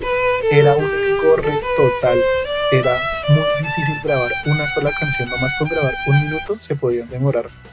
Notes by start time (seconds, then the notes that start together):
0.02 B4
0.41 A4
0.79 G4
1.42 A4
1.62 B4
2.04 C5
2.44 D5
2.83 E5
3.23 D5
3.63 A5
4.07 G5
4.44 F#5
4.86 G5
5.26 F#5
5.65 G5